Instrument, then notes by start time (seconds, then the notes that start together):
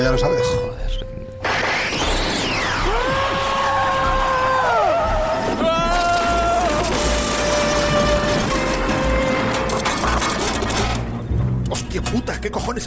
violin
0.00 B4
0.75 C5
6.94 D5
8.46 C5